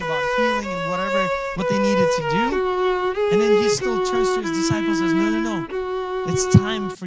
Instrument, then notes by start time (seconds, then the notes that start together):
violin
0.00 B4
0.62 C#5
1.58 B4
2.20 A#4
2.51 F#4
3.14 G#4
3.80 F#4
4.43 E4
5.70 F#4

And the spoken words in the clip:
about healing and whatever, what they needed to do? And then he still turns to his disciples and says, No, no, no. It's time for